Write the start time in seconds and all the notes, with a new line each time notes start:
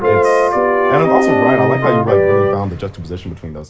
0.00 A3 F4 C5 F5
0.24 D#5
0.51 B3 G4 D5
1.02 C4 D#4 D#5
1.28 D4
1.56 C3 D#4
1.80 F4 A4
2.06 G3 G4 B4 D5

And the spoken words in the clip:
It's and also Ryan. I like how you like really found the juxtaposition between those.